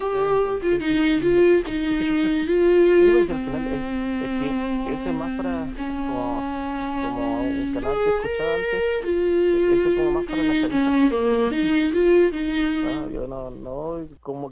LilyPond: \new Staff \with { instrumentName = "viola" } { \time 4/4 \tempo 4 = 146 g'4. f'8 dis'4 f'4 | dis'2 f'2 | c'1~ | c'2 cis'2~ |
cis'2. gis'4 | ais'2 f'2~ | f'4 dis'4 cis'4 ais4 | dis'4 f'4 dis'2 | }